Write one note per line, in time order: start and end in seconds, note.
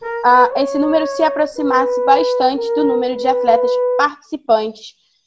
0.01 0.27 A#4
0.28 0.50 B4
0.50 1.51 C#5
1.55 2.54 B4
2.54 3.05 A#4
3.07 4.08 B4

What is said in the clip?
uh, esse número se aproximasse bastante do número de atletas participantes